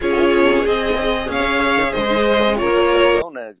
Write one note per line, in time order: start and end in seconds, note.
0.01 0.66 C#4
0.01 0.65 F4
0.01 1.30 G#4
0.01 0.66 C#5
0.65 1.27 C4
0.65 2.56 G#4
0.65 1.30 D#5
1.27 1.92 C#4
1.27 1.91 C#5
1.27 1.92 F5
1.91 2.60 G#3
1.91 2.56 C5
1.91 2.56 D#5
2.56 3.22 A#3
2.56 3.21 F4
2.56 3.22 A#4
2.56 3.22 C#5